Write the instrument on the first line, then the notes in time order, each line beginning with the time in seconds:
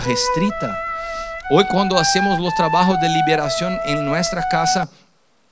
flute
0.02 B4
0.49 E5
1.43 F#5
1.91 G5
2.44 A5
2.90 F#5
3.40 E5
4.36 F#5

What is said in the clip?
restrita. Hoy cuando hacemos los trabajos de liberación en nuestra casa,